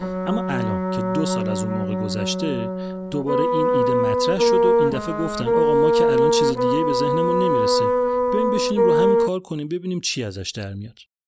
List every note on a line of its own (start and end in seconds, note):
0.00 3.25 F#3
3.25 4.34 B3
4.37 4.91 A#3
4.91 5.44 G#3
5.44 6.54 A#3
6.55 8.73 B3
8.75 9.28 A#3